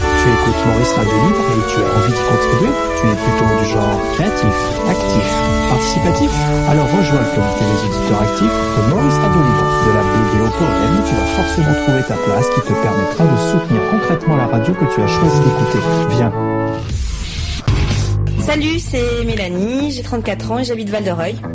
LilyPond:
<<
  \new Staff \with { instrumentName = "oboe" } { \time 4/4 \tempo 4 = 114 d''4 e''2 fis''8 e''8 | d''4 e''8 d''8 cis''4 b'8 cis''8 | d''4 e''2. | fis''2. e''4~ |
e''4 d''2. | e''4 g''4 fis''4 e''8 d''8 | cis''4 b'4 d''4 cis''8 b'8 | cis''8 d''8 b'2 a'4 | }
  \new Staff \with { instrumentName = "saxophone" } { \time 4/4 a'4. b'8 cis''2 | b'2 a'4 g'4 | fis'4 b'4 a'2~ | a'2 b'2 |
cis''4 a'2.~ | a'2. b'4 | a'4 gis'4 fis'4 e'4 | a'2 gis'4 e'4 | }
  \new Staff \with { instrumentName = "horn" } { \time 4/4 fis'4 e'4 a'8 g'8 fis'4~ | fis'4 e'2. | d'2. cis'4 | d'2. e'4~ |
e'4 fis'2. | e'2 d'4 b4 | cis'8 d'8 e'4 a8 b8 cis'4 | fis'2 e'8 d'8 cis'4 | }
  \new Staff \with { instrumentName = "double bass" } { \time 4/4 d'4 cis'4 a4 ais4 | b8 a8 gis4 a2 | b4 a8 g8 a2 | d4 d'8 cis'8 b8 a8 g4 |
a4 d2 d'4 | cis'2 d'4 gis4 | a4 e4 fis8 gis8 a8 gis8 | fis8 e8 d4 e4 a,4 | }
>>